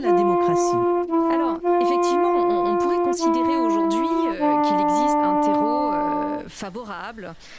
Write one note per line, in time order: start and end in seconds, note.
0.00 1.05 F4
1.05 1.58 E4
1.58 3.15 F4
3.15 4.34 E4
4.35 6.45 D4